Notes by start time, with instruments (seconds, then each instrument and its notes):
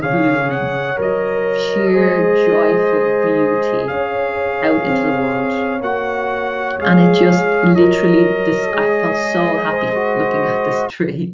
0.00 tuba C#3, trombone G#4, horn C#5, trumpet F5
0.50 trumpet F#5
0.96 tuba F#3, trombone A#4, trumpet D#5
1.92 tuba G#3, trombone G#4, horn C5
3.87 tuba C#4, horn C#5, trumpet F5
4.87 tuba C4
5.81 tuba A#3, trombone F#4, trumpet F#5
6.78 tuba G#3, trombone G#4, trumpet F5
7.74 tuba F#3, trombone A#4, trumpet D#5
8.71 tuba G#3, trombone G#4
9.69 horn C5
9.94 trombone F#4